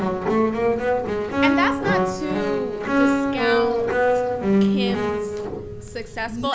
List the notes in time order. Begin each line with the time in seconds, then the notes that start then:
0.00 F#3
0.28 A3
0.53 A#3
0.79 B3
1.07 G#3
1.30 C#4
1.86 F#3
2.33 G#3
2.87 C#4
3.37 A#3
3.91 B3
4.41 G3
4.93 G#3